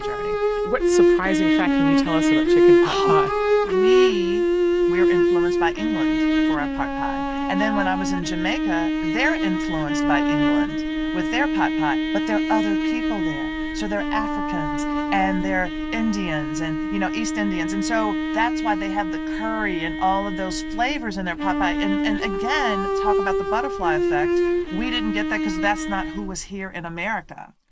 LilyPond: \new Staff \with { instrumentName = "viola" } { \time 4/4 \tempo 4 = 73 gis'4 f'8 dis'8 cis'8 dis'8 f'8 g'8 | gis'8 fis'8 f'2 dis'4 | cis'2 dis'2 | d'4 dis'2.~ |
dis'4 d'2 dis'4~ | dis'1~ | dis'2 d'4 g'4~ | g'4 f'4 dis'2 | }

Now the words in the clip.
journey. What surprising fact can you tell us about chicken pot oh, pie? We we're influenced by England for our pot pie. And then when I was in Jamaica, they're influenced by England with their pot pie, but there are other people there. So they're Africans and they're Indians and, you know, East Indians. And so that's why they have the curry and all of those flavors in their pot pie. And, and again, talk about the butterfly effect. We didn't get that because that's not who was here in America.